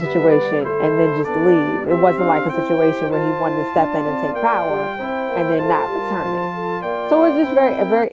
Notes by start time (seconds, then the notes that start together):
0.00 G3 B3 B4 E5
0.30 D5
0.61 A3 E4 A4 C5
1.24 B3 D4 D5
1.57 G4
1.87 C4 E5
2.17 D4 F5
2.48 E4 C5 G5
2.79 G4
3.11 F4 A5
3.41 E4
3.74 D4 D5
4.05 C4
4.33 A#3 G5
4.68 G3
4.97 C4 E4 C5
5.28 A#3
5.58 A3 F4 A5
5.87 G3 A#4
6.19 F3 C5
6.53 A4
6.81 A#3 D5 G5
7.41 C4 E4 C5
7.77 A#4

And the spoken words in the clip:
situation and then just leave. It wasn't like a situation where he wanted to step in and take power and then not return it. So it's just very a very